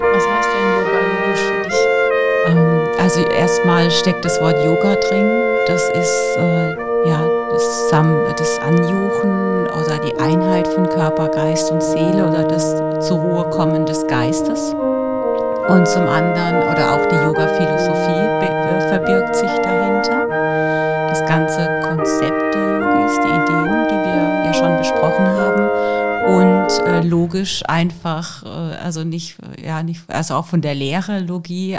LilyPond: <<
  \new Staff \with { instrumentName = "trumpet" } { \time 4/4 \tempo 4 = 71 d''4 dis''4 f''8 dis''8 d''4~ | d''4 f''2. | d''1 | g''1~ |
g''2~ g''8 f''4.~ | f''8 g''2 f''4. | g''2 dis''4 f''4 | g''2 f''2 | }
  \new Staff \with { instrumentName = "horn" } { \time 4/4 ais'2 c''4 ais'4~ | ais'4 c''2. | ais'1~ | ais'1~ |
ais'4. c''2 ais'8~ | ais'1~ | ais'1~ | ais'4 c''2 ais'8 gis'8 | }
  \new Staff \with { instrumentName = "trombone" } { \time 4/4 f'4 g'4 f'2~ | f'1~ | f'1 | dis'1~ |
dis'2.~ dis'8 d'8~ | d'8 dis'2~ dis'8 d'4 | dis'2 g'4 f'4 | dis'2. d'4 | }
  \new Staff \with { instrumentName = "tuba" } { \time 4/4 ais4 g4 a4 ais4~ | ais4 a2. | ais1 | dis'2 dis2 |
dis'4 d'8 c'8 ais8 gis4 ais8 | gis8 g8 f8 dis4 ais4. | dis2 dis'4 d'4 | dis'8 d'8 c'8 ais8 gis4 ais4 | }
>>